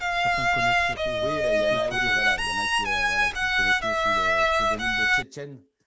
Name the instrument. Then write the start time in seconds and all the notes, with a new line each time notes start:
violin
0.00 F5
0.96 D#5
1.90 F#5
2.38 A#5
2.84 G#5
3.35 F#5
3.81 E5
4.78 F#5